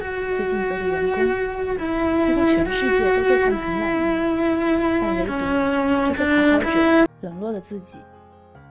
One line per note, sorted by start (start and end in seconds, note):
0.00 1.76 F#4
1.78 2.65 E4
2.65 3.50 F#4
3.50 5.26 E4
5.27 6.15 C#4
6.16 6.61 D4
6.64 7.06 E4